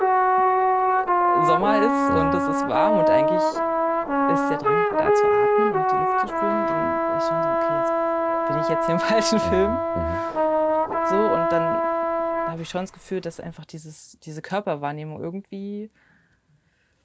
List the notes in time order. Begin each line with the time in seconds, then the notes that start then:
0.00 F#4
1.06 F4
1.64 C#4
2.72 D#4
3.54 E4
4.07 C#4
4.64 G#4
4.92 D#4
5.05 G#4
5.73 F#4
6.28 E4
10.34 D#4
10.93 E4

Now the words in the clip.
äh, Sommer ist und es ist warm und eigentlich ist der Drang da zu atmen und die Luft zu spüren, dann ist schon so, okay, jetzt bin ich jetzt hier im falschen Film. Mhm. So, und dann habe ich schon das Gefühl, dass einfach dieses, diese Körperwahrnehmung irgendwie